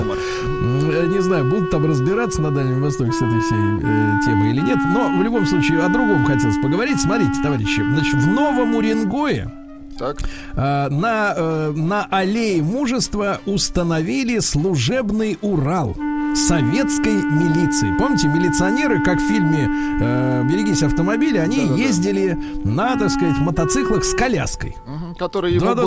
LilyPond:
\new Staff \with { instrumentName = "clarinet" } { \time 4/4 \tempo 4 = 79 fis'1 | e'4 d'4 cis'4 d'4~ | d'4 cis'4 d'2 | cis'1~ |
cis'1~ | cis'4 d'2.~ | d'1~ | d'2 cis'4 fis'4 | }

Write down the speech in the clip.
Юмор. Не знаю, будут там разбираться на Дальнем Востоке с этой всей э, темой или нет. Но в любом случае о другом хотелось поговорить. Смотрите, товарищи, значит, в Новом Уренгое Так, э, на, э, на аллее мужества установили служебный Урал. Советской милиции. Помните, милиционеры, как в фильме э, «Берегись автомобиля», они Да-да-да. ездили на, так сказать, мотоциклах с коляской. Мгм, Который его Да-да-да.